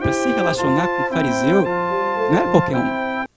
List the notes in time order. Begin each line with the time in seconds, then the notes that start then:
0.00 E4 G4 C5 G5
0.57 F4 A5
1.09 C4 E4 G5
1.64 F3 F4 A5
1.89 G3
2.16 A3
2.44 F3
2.72 C4 E4 G5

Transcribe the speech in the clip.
para se relacionar com o fariseu, não era qualquer um.